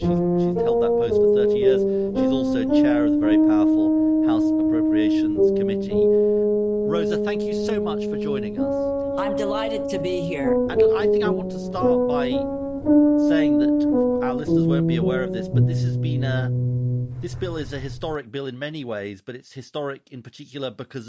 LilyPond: \new Staff \with { instrumentName = "tuba" } { \time 4/4 \tempo 4 = 112 f4 ais4 gis4 g4 | c'4 d'4 dis'2~ | dis'2 g4 gis4~ | gis1 |
cis'2.~ cis'8 b8 | a8 gis8 fis4 b4 cis'4 | d'2 b4 e4 | fis4 b,2. | }